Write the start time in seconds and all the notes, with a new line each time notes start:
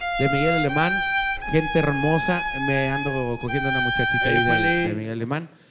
0.00 F5
0.68 G5
1.40 G#5
3.47 G5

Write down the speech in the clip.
de Miguel Alemán, gente hermosa, me ando cogiendo una muchachita ahí de, Miguel Alemán.